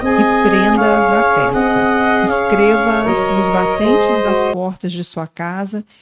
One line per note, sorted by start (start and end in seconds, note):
0.00 0.77 C4
0.00 3.02 G#4
0.00 0.76 D#5
0.00 0.76 G#5
0.76 1.53 C#4
0.76 1.53 C#5
0.76 1.52 F5
1.52 2.27 C4
1.52 2.29 D#5
1.52 2.28 F#5
2.27 3.03 C#4
2.27 3.81 C#5
2.27 3.04 F5
3.02 3.80 F#3
3.02 3.78 A#4
3.02 4.53 D#5
3.80 4.53 G#3
3.80 4.19 G#4
3.80 4.53 C5
4.22 4.53 F#4